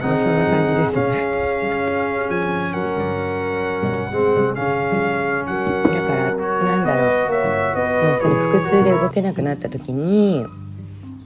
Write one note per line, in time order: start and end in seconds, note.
0.00 0.92 C4
0.00 0.92 D#4
0.00 2.72 G#4
0.00 0.91 F#5
0.93 4.11 C#4
0.93 2.29 C#4
0.93 2.30 F5
2.29 2.74 F3
2.29 2.73 G#5
2.72 4.10 F#3
2.72 4.09 A#4
2.72 4.54 F#5
4.11 4.57 G#3
4.11 4.56 C4
4.11 5.48 G#4
4.55 5.47 C#3
4.55 6.38 C#4
4.55 5.46 F5
5.46 6.83 F#3
5.46 6.84 A#4
5.46 6.37 F#5
6.38 8.20 F#4
6.38 6.84 C#5
6.83 7.26 B3
6.83 7.29 B4
6.83 7.30 D#5
7.26 7.72 A#3
7.26 7.75 C#5
7.26 7.75 E5
7.75 8.20 B3
7.75 8.64 B4
7.75 8.19 D#5
8.19 8.66 E3
8.19 8.64 G#4
8.19 9.10 C#5
8.64 9.11 F#3
8.64 8.86 F#4
8.64 9.10 A#4
8.89 9.11 E4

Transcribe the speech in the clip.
まあそんな感じです。だからなんだろう。もうその腹痛で動けなくなった時に